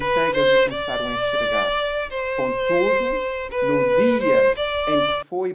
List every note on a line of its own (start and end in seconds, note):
0.00 0.33 B4
0.33 0.68 C5
0.69 2.09 D5
2.10 3.49 C5
3.51 4.20 B4
4.20 4.55 C5
4.56 5.23 D5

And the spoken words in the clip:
cegas e começaram a enxergar? Contudo, no dia em que foi